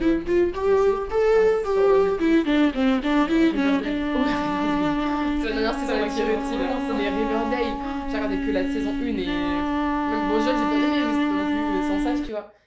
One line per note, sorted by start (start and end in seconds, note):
0.00 0.25 E4
0.26 0.53 F4
0.53 1.08 G4
1.10 1.64 A4
1.64 2.18 G4
2.19 2.45 E4
2.45 2.72 D4
2.73 3.01 C4
3.03 3.28 D4
3.28 3.54 E4
3.54 3.81 C#4
3.83 5.47 D4
5.48 9.25 C#4
9.25 12.25 D4